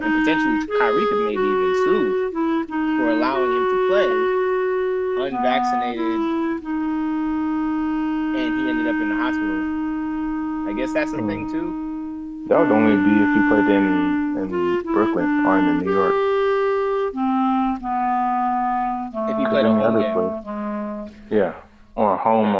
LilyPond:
\new Staff \with { instrumentName = "clarinet" } { \time 4/4 \tempo 4 = 91 dis'4 gis'4 fis'4. e'8 | dis'4 fis'2. | b4 e'4 dis'2~ | dis'1~ |
dis'2. d'4~ | d'2 f'8 e'8 d'4 | g'2 c'4 b4~ | b4 a2 gis4 | }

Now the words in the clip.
And potentially Kyrie could maybe even sue for allowing him to play unvaccinated, and he ended up in the hospital. I guess that's the thing Mhm. too. That would only be if he played in in Brooklyn or in the New York. If he played any other game, place. Yeah. Or a home Yeah.